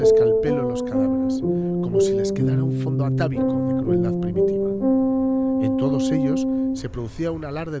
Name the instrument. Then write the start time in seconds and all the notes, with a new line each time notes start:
tuba
0.00 A3
0.45 B3
0.92 C4
1.42 F3
1.92 G3
2.37 C3
3.35 C4
3.86 F3
4.34 G3
4.80 C4